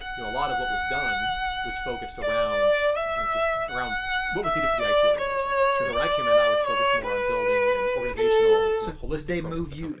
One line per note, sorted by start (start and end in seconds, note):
0.00 2.22 F#5
2.22 2.95 D5
2.95 3.68 E5
3.68 4.42 F#5
4.44 4.79 E5
4.79 5.16 D5
5.18 5.92 C#5
5.92 6.64 D5
6.64 7.01 C#5
7.03 8.14 B4
8.16 8.90 A4